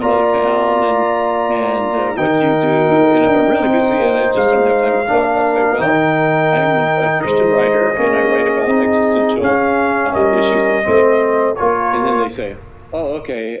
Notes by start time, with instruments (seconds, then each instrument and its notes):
0.00 tuba A#3, trombone F4, horn D5, trumpet A#5
2.16 tuba D#3, trombone D#4, horn A#4, trumpet G5
2.88 tuba D#4
3.26 tuba D4
3.61 tuba C4, horn C5
3.98 tuba A#3
4.35 tuba G#3, trumpet F5
5.07 tuba A#3, trombone D4, horn A#4
5.77 tuba D#3, trombone D#4, trumpet G5
7.22 tuba G#3, horn C5, trumpet D#5
7.95 tuba A#3, trombone C#4, horn G#4
8.66 tuba C4, trombone D#4
9.39 trombone C#4, tuba C#4, trumpet F5
10.11 tuba G3, horn A#4, trumpet D#5
10.83 tuba A3, trombone C4, horn C5
11.55 tuba A#3, trombone F4, horn A#4, trumpet C#5